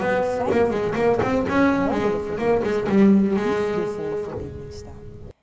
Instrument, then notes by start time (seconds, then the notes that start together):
double bass
0.00 B3
0.51 A#3
0.70 G#3
0.95 A#3
1.22 C4
1.48 C#4
1.91 G#3
2.38 A#3
2.63 G#3
2.89 G3
3.36 G#3